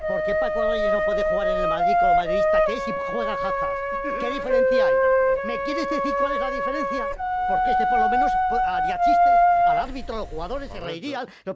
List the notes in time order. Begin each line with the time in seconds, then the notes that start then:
0.00 D#5
1.77 F5
2.24 D#5
2.66 C#5
4.48 C5
5.35 C#5
7.16 F#5
8.95 F5